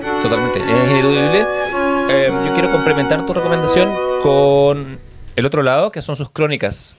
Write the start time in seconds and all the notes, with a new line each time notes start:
0.00 D4 F#4 A4 F#5
0.31 B4
0.58 C#4 C#5 A5
1.10 B3 D5 G#5
1.69 C#4 F4 C#5
2.24 F#3 C#4 A#4 F#5
3.33 B3 F#4 B4 D#5
3.63 E4
3.91 F#4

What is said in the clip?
Totalmente. Es ineludible. Eh, yo quiero complementar tu recomendación con el otro lado, que son sus crónicas.